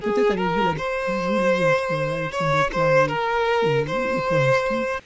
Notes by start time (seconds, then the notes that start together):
0.00 G#4
0.37 A#4
0.77 C5
2.31 C#5
2.72 C5
3.08 A#4
3.87 C5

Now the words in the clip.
peut-être à mes yeux la plus jolie entre Alexandre Desplat et, et, Polanski.